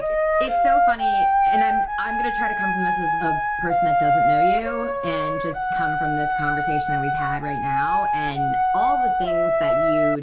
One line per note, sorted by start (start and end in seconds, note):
0.00 0.46 D#5
0.47 0.94 F5
0.98 1.86 G5
1.86 3.68 G#5
3.68 4.61 F5
4.63 5.53 C#5
5.53 7.38 F#5
7.40 8.32 G#5
8.33 9.25 F#5
9.25 10.15 E5